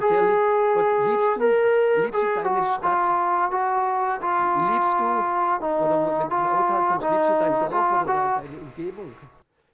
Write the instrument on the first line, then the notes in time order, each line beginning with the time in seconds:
trombone
0.00 G#4
1.39 A#4
2.12 G#4
2.44 F#4
2.82 F4
3.50 F#4
4.21 F4
5.60 D#4
6.30 F4
7.01 D#4
7.71 F4
8.07 F#4